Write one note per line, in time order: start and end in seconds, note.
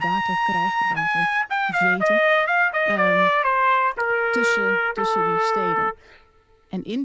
0.00 0.95 A#5
0.95 1.45 G#5
1.49 1.72 G5
1.72 1.97 F5
1.99 2.47 D#5
2.47 2.71 F5
2.73 2.97 D#5
2.97 3.43 D5
3.43 3.93 C5
3.97 4.96 A#4
4.96 5.95 A4